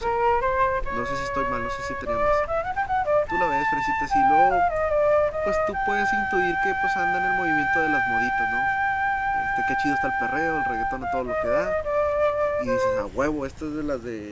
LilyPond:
\new Staff \with { instrumentName = "flute" } { \time 4/4 \tempo 4 = 147 ais'4 c''4 cis''2~ | cis''4 d''4 e''8 fis''16 g''16 fis''8 d''8 | a''2 g''4 f''8 dis''8 | d''4 dis''4 g''2~ |
g''1~ | g''1~ | g''2. f''8 dis''8 | d''8 dis''8 d''2 c''4 | }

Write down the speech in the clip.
sé. No sé si estoy mal, no sé si tenía más. Tú la ves, Fresita, así, luego, pues tú puedes intuir que pues anda en el movimiento de las moditas, ¿no? Este, qué chido está el perreo, el reggaetón a todo lo que da. Y dices, a huevo, esta es de las de